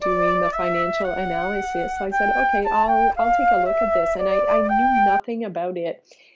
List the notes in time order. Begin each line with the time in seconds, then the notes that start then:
0.00 D5
0.52 E5
1.04 F#5
2.11 G5
2.64 A5
2.87 G5
3.16 F5
3.65 E5
4.17 D5
4.68 G5